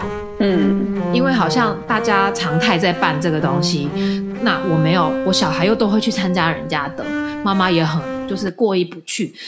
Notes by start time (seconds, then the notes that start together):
0.00 G#3
0.48 G3
0.97 F3
1.43 D#3
1.94 A#3
2.42 B3
2.90 C4
3.40 F3
3.90 G3
4.36 C4
7.01 D4
7.50 D#4
7.98 C4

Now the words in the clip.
嗯，因为好像大家常态在办这个东西，那我没有，我小孩又都会去参加人家的，妈妈也很就是过意不去。